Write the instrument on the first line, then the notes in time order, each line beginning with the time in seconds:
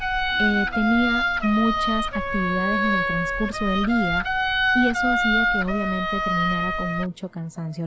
oboe
0.00 F#5
0.71 F5
1.41 D#5
2.11 C#5
3.52 D#5
3.88 F5
4.24 F#5
4.93 F5
5.67 D#5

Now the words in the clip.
eh, tenía muchas actividades en el transcurso del día y eso hacía que obviamente terminara con mucho cansancio.